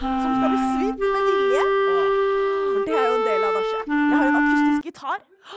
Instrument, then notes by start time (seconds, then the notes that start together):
clarinet
0.01 C4
0.98 G4
2.88 A4
3.87 D4